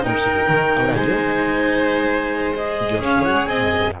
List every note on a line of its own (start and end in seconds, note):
0.00 2.52 D#4
0.00 0.47 D#4
0.00 0.95 A#4
0.00 0.93 G5
0.48 0.94 D#3
0.93 2.99 G#3
0.93 3.01 C5
0.93 2.54 G#5
2.54 3.91 G#4
2.54 3.02 D#5
2.99 3.45 C#4
2.99 3.48 C#5
2.99 3.23 F5
3.23 3.45 F#5
3.45 3.91 C4
3.45 3.92 D#5
3.45 3.91 G#5